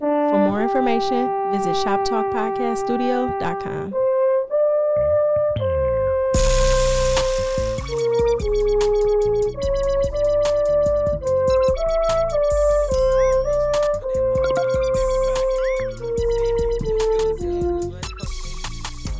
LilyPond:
\new Staff \with { instrumentName = "horn" } { \time 4/4 \tempo 4 = 107 d'4 g'2.~ | g'2. c''4 | d''2 c''2~ | c''2 ais'4 gis'4~ |
gis'4 cis''4 d''2 | c''4 e''4 d''4 c''4 | d''4 c''2.~ | c''8 ais'4. a'4 f'4 | }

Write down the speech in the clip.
For more information, visit shoptalkpodcaststudio.com.